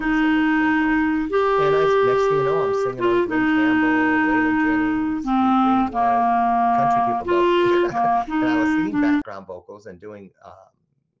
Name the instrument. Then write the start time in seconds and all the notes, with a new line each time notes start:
clarinet
0.00 D#4
1.29 G4
2.98 F4
3.27 D#4
5.23 C4
5.92 A#3
7.24 F4
7.90 A#3
8.27 D#4
8.90 D4